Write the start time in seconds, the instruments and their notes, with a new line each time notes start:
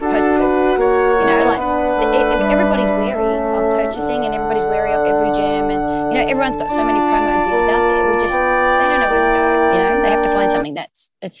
0.00 bassoon D4, horn F#4, oboe A4, flute F#5
0.39 oboe B4
0.76 bassoon A#3, oboe C#5
1.18 horn E4
1.55 bassoon B3, horn D4, oboe B4
1.96 bassoon A3
2.37 bassoon G3, flute E5
3.13 bassoon A3, horn C#4, oboe A4
3.94 bassoon D3, horn D4, flute F#5
6.31 flute A5
6.68 bassoon D4, horn F4, oboe D5
7.50 bassoon A#3
8.28 bassoon B3, flute G5
9.08 bassoon A#3, horn E4
9.87 horn D4